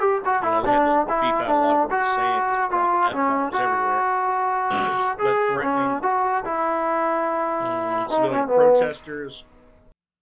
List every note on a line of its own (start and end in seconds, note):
0.00 0.21 G4
0.25 0.42 F#4
0.42 0.63 E4
0.65 1.06 D4
1.09 1.47 E4
1.47 1.88 D4
1.91 2.70 F#4
2.70 3.12 F4
3.12 3.52 C#4
3.52 5.18 F#4
5.18 5.59 G#4
5.61 6.02 C#4
6.02 6.43 F#4
6.44 8.10 E4
8.10 8.30 D#4
8.30 8.47 C#4
8.47 8.88 B3